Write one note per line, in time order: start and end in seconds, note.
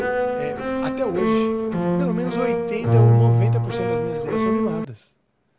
0.00 0.57 B3
0.58 1.16 C4
1.17 1.72 A3
1.72 2.28 F3
2.28 2.84 A#3
2.84 3.70 A#2
3.70 4.27 A#3
4.30 4.84 A3